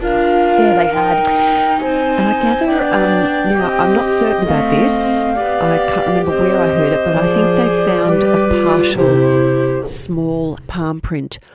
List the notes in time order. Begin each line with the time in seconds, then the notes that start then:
0.00 D4 F4 A#4 F5
0.88 D#4 G5
1.78 C4 C5 G#5
2.66 B3 D4 D5 G5
3.53 C4 G4 D#5
4.46 A3 C4 F5
5.34 B3 G4 D5
6.26 C4 C5 D#5
7.14 F3 G#4 D5
8.04 G3 G4 B4
8.49 F4
8.94 C3 E4 G4 C5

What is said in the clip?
Yeah, they had. And I gather um, now, I'm not certain about this. I can't remember where I heard it, but I think they found a partial small palm print